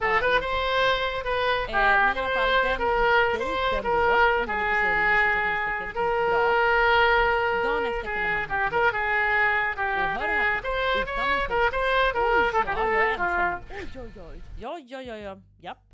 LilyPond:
\new Staff \with { instrumentName = "oboe" } { \time 4/4 \tempo 4 = 141 a'8 b'8 c''2 b'4 | g'4 c''4. ais'4. | c''4 ais'4. gis'4.~ | gis'2 ais'2~ |
ais'2. gis'4 | g'8 ais'8 gis'2 g'4 | gis'4 c''4 cis''4 ais'8 c''8~ | c''8 ais'4 a'16 g'16 a'4 f'4 | }